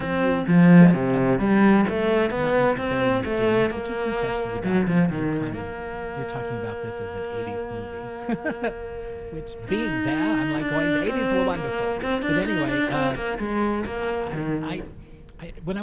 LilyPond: \new Staff \with { instrumentName = "cello" } { \time 4/4 \tempo 4 = 130 c'4 f4 c4 g4 | a4 b4 c'4 a4 | ais2 fis8 f8 dis4 | ais1~ |
ais1~ | ais4 dis'2 d'4 | c'4 ais4 c'8 d'8 dis'8 d'8 | c'8 ais8 gis4 ais4 dis4 | }